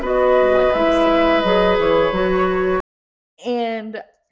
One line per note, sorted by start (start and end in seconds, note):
0.00 0.70 B3
0.00 0.72 F#4
0.00 2.80 B4
0.00 0.73 D#5
0.73 1.43 G#3
0.73 1.44 E4
0.73 1.40 E5
1.40 1.78 F#3
1.40 2.12 G#4
1.40 1.75 D#5
1.78 2.12 E3
1.78 2.80 C#5
2.12 2.80 F#3
2.12 2.80 F#4